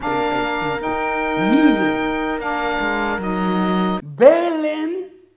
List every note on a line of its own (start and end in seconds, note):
0.00 0.80 A#3
0.00 0.78 D4
0.00 4.00 A#4
0.00 0.81 F5
0.79 2.39 D#4
0.79 2.38 D#4
0.79 2.40 G5
2.38 2.78 A#3
2.38 3.19 D4
2.38 3.20 F5
2.80 3.18 G#3
3.18 3.98 F#3
3.18 4.00 D#4
3.18 4.00 D#5